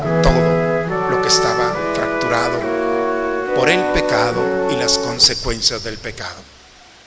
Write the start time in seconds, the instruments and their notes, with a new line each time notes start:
0.00 double bass E3, horn B3, trumpet G#4, flute E5
0.86 double bass F#3, horn F#4, trumpet A4, flute D5
1.74 double bass G#3, horn E4, trumpet B4
2.61 double bass A#3, trumpet F#4, flute C#5
3.45 double bass B3, horn D4, flute B4
4.32 double bass F#3, horn C#4, flute A4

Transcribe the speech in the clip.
todo lo que estaba fracturado por el pecado y las consecuencias del pecado.